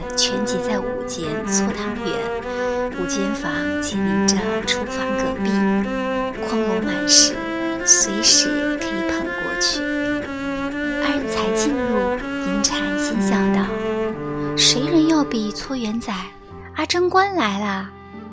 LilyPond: \new Staff \with { instrumentName = "cello" } { \time 4/4 \tempo 4 = 123 b2~ b8 a8 g8 gis8 | ais4 b4 cis'4 d'4 | g4 a8 b8 c'4 g4 | c'4 a4 d'4 e'4 |
f'8 e'8 d'4 e'4 f'4 | d'4 cis'4 d'4 a4 | b4 cis'4 d'4 g4 | a4 d2. | }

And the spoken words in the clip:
全挤在午间搓汤圆，午间房紧邻着厨房隔壁，筐箩满时，随时可以捧过去。二人才进入，银蝉先笑道：“谁人要比搓圆仔？阿贞观来啦！”